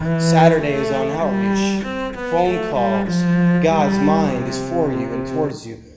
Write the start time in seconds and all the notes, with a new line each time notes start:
0.00 E3
0.58 A3
1.20 G3
1.83 C4
2.14 B3
2.45 A3
2.76 G3
3.07 F3
3.67 G3
4.28 C3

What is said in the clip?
Saturdays on outreach, phone calls. God's mind is for you and towards you